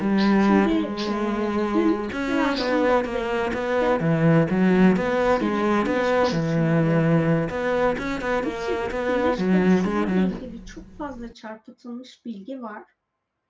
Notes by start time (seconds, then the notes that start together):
0.00 G3
0.69 G#3
2.12 C#4
2.58 B3
3.04 A#3
3.53 B3
4.00 E3
4.50 F#3
4.96 B3
5.40 G#3
5.86 B3
6.31 E3
7.49 B3
7.98 C#4
8.20 B3
8.43 A#3
8.91 B3
9.37 F#3
9.84 G#3
10.07 F#3